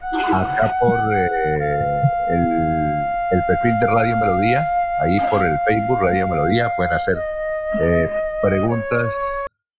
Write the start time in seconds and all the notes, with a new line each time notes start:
0.00 F#5
1.59 F5
7.12 D#5
8.69 C#5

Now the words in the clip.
acá por el, el, perfil de Radio Melodía, ahí por el Facebook Radio Melodía, pueden hacer preguntas.